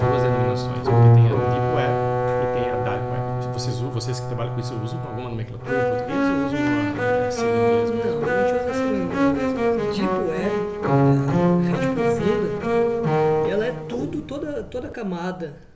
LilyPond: \new Staff \with { instrumentName = "double bass" } { \time 4/4 \tempo 4 = 138 b,2 ais,4 b,4~ | b,1~ | b,1~ | b,4 b4 cis'4 d'4 |
b4 ais2 b4 | c'4 cis'8 c'8 ais8 gis8 fis4 | gis4 cis4 f4 c'8 ais8 | gis4 ais4 dis2 | }